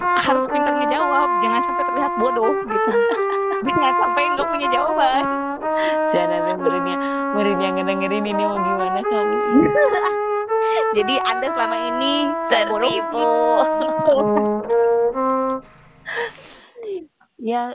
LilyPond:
\new Staff \with { instrumentName = "trombone" } { \time 4/4 \tempo 4 = 123 f'8 c'8 d'4 f'2~ | f'4 g'8 a'8 ais'8 g'4 f'8~ | f'4 e'8 f'8 dis'8 cis'4 dis'8~ | dis'4. cis'2~ cis'8~ |
cis'4 dis'8 f'8 fis'8 gis'4.~ | gis'4. a'4 fis'4 e'8~ | e'2. dis'4~ | dis'4 gis4 ais4 c'4 | }